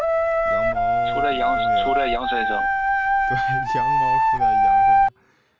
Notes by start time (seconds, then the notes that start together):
0.00 E5
0.74 F5
2.21 G5
3.65 A5
4.39 G5